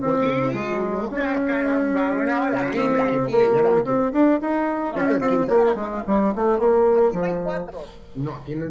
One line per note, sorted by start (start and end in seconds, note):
0.00 0.53 C4
0.53 1.08 G#3
1.10 2.75 C#4
2.75 3.30 C4
3.31 3.84 A#3
3.84 4.12 C4
4.12 4.40 D4
4.40 4.94 D#4
4.94 5.19 C#4
5.19 5.47 C4
5.48 5.74 A#3
5.74 6.02 G#3
6.07 6.34 G3
6.35 6.58 A3
6.58 7.12 A#3
7.12 7.67 F3